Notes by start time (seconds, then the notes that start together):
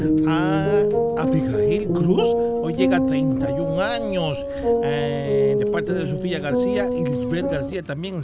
0.00 D#3
0.64 G#3
0.92 A#3
1.22 C4
1.52 G#3
1.88 F3
2.18 A#3
2.77 C4
3.39 C#4
4.63 A#3
5.25 G#3
5.88 F#3
6.49 B3
7.41 C#4